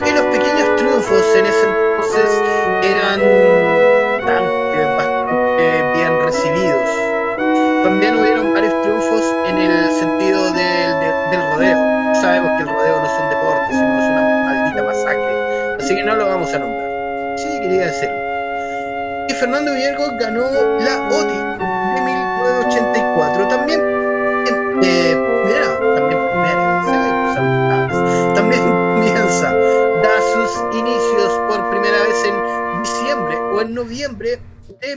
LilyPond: <<
  \new Staff \with { instrumentName = "trumpet" } { \time 4/4 \tempo 4 = 57 b'4 cis''4 dis''4 e''4 | fis''4 dis''4 e''4 fis''4 | gis''2 a''4 gis''4 | a''4 gis''4 fis''4 f''4~ |
f''2.~ f''8 fis''8~ | fis''8 a''2 d''4 e''8~ | e''8 f''4 g''4 f''4.~ | f''4 d''2. | }
  \new Staff \with { instrumentName = "horn" } { \time 4/4 fis'8 gis'8 a'2 b'4 | cis''4 b'4. ais'8 b'4~ | b'2 cis''4 dis''4 | cis''4 dis''4 c''4 cis''4~ |
cis''1~ | cis''4. d''2 c''8~ | c''4. ais'8 g'8 a'4. | c''4 ais'2. | }
  \new Staff \with { instrumentName = "trombone" } { \time 4/4 d'4 e'4 fis'4 b4 | fis'2 e'4 fis'4 | e'2. dis'4 | e'4 dis'4 gis'2~ |
gis'2.~ gis'8 cis'8~ | cis'8 fis'2 g'4.~ | g'8 c'8 f'4 e'8 c'4.~ | c'8 f'2.~ f'8 | }
  \new Staff \with { instrumentName = "tuba" } { \time 4/4 b4 a4 gis8 fis8 gis4 | ais4 b4 cis'4 dis'4 | e'4 dis'4 cis'4 c'4 | cis'4 c'4 gis4 cis'4~ |
cis'2.~ cis'8 a8 | gis8 fis4 b2 c'8 | ais8 a8 f8 c'8 c8 f4. | a4 ais2. | }
>>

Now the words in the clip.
que los pequeños triunfos en ese entonces eran bastante, bastante bien recibidos también hubieron varios triunfos en el sentido del, del rodeo. Sabemos que el rodeo no es un deporte, sino es una maldita masacre. Así que no lo vamos a nombrar. Sí, quería decirlo. Y Fernando Viergo ganó la OTI de 1984. También, eh, mira, también, mira, se cruzaron palabras. También comienza, da sus inicios por primera vez en diciembre o en noviembre de